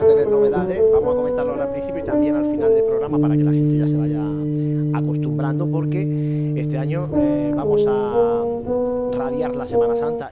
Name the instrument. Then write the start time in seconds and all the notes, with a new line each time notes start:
tuba
0.00 A3
0.24 G#3
0.55 F#3
0.76 A3
1.02 B3
1.54 C#4
2.09 D4
2.57 A3
3.08 D3
7.12 D4
7.61 G#3
8.12 A#3
8.66 B3
9.71 A#3